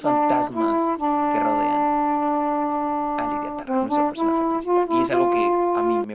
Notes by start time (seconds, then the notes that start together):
0.00 D4
0.52 E4
0.97 D4
3.65 C4
3.88 D4
4.14 E4
4.63 F4
4.86 E4
5.08 F4